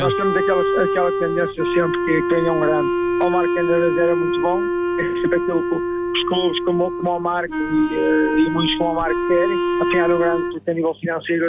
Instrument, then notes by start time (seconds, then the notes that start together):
clarinet
0.01 G4
1.56 F4
7.48 D#4
9.05 F4